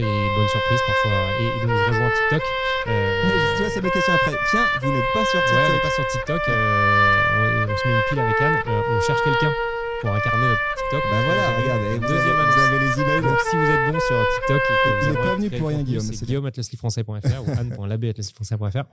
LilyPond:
\new Staff \with { instrumentName = "oboe" } { \time 4/4 \tempo 4 = 125 c''2.~ c''8 ais'8 | a'4 c''4 ais'2 | c''4 d''4 c''2~ | c''4 d''2. |
c''4 a'4 ais'2~ | ais'4 d''4. c''4.~ | c''4 d''2 c''8 ais'8 | a'4 b'4 c''4. b'8 | }